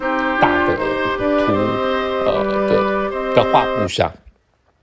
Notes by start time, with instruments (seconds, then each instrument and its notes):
0.00 bassoon C4, clarinet D#4, oboe G4, flute C5
0.37 bassoon D4, clarinet F4
0.76 bassoon D#4, clarinet G4, oboe C5
1.18 bassoon D4, oboe B4, flute D5
1.52 bassoon C4, oboe C5, flute D#5
2.33 bassoon G3, oboe B4, flute D5
3.10 bassoon C4, oboe C5, flute D#5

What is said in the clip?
大的图，呃的的画布上。